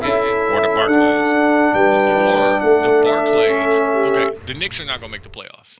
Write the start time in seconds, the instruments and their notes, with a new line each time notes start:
0.00 tuba C#4, trombone E4, horn A4, trumpet E5
0.86 tuba D4, trombone D4, trumpet F#5
1.73 tuba G3, horn B4, trumpet G5
2.60 tuba A3, horn A4, trumpet F#5
3.05 trumpet E5
3.46 trombone C#4
3.92 horn G4